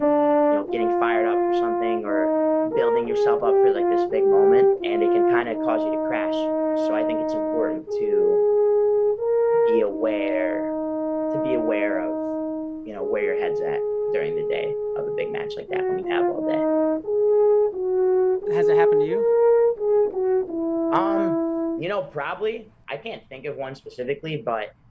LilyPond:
\new Staff \with { instrumentName = "horn" } { \time 4/4 \tempo 4 = 88 d'4 f'2 dis'4 | ais'8 gis'8 g'8 f'8 g'4 f'4 | dis'2.~ dis'8 gis'8~ | gis'4. ais'4 dis'4.~ |
dis'2. gis'4~ | gis'2. fis'8 f'8 | dis'4 gis'4 fis'4 gis'4 | ais'4 gis'8 fis'8 e'2 | }